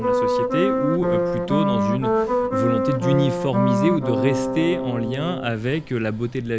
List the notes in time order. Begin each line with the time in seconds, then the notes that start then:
0.00 B3
0.48 C4
1.00 F3
1.47 G3
2.01 A3
2.26 B3
2.49 C4
3.00 F3
3.51 G3
3.99 C3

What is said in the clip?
de la société ou euh, plutôt dans une volonté d'uniformiser ou de rester en lien avec la beauté de la